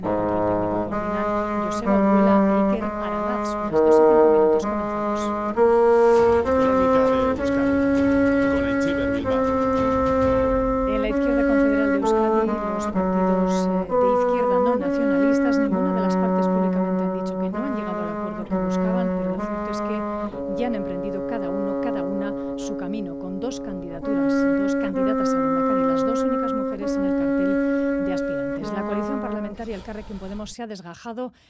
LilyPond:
\new Staff \with { instrumentName = "bassoon" } { \time 4/4 \tempo 4 = 65 gis,4 gis4 g4 gis4 | dis4 gis4 ais4 c'4 | cis'2 c'2 | cis'4 a8 gis8 fis4 b4 |
cis'4 fis2 gis4 | fis4 gis4 cis2~ | cis2 cis'4 c'4~ | c'4 cis'2 gis4 | }